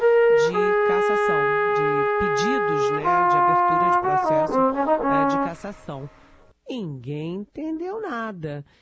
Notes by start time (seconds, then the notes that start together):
0.00 A#4
0.53 G#4
3.03 F4
4.03 F#4
4.24 D#4
4.51 C4
4.74 C#4
4.85 D#4
5.01 C#4